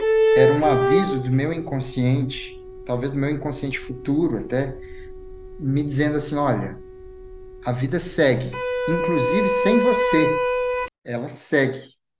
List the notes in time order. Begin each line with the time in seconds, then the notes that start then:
0.00 A4
0.63 G4
1.18 F#4
8.52 B4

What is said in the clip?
era um aviso do meu inconsciente, talvez do meu inconsciente futuro até, me dizendo assim, olha, a vida segue, inclusive sem você, ela segue.